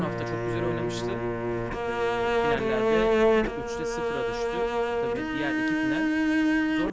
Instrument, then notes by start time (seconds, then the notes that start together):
cello
0.00 A#2
1.72 A#3
2.58 A3
3.46 A#3
5.16 D#4